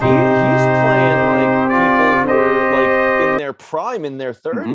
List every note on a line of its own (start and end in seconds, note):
0.00 1.12 C3
0.00 1.69 D#4
0.00 2.26 G4
0.00 1.68 C5
1.12 3.38 C4
1.68 2.27 F4
1.68 2.25 D5
2.26 3.39 G4
2.26 3.39 C5
2.26 3.39 D#5